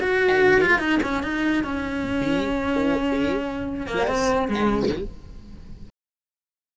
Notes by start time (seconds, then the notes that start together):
0.00 F#4
0.61 F4
0.78 D#4
1.02 C#4
1.23 D#4
1.63 C#4
3.86 A#3
4.07 C4
4.48 G#3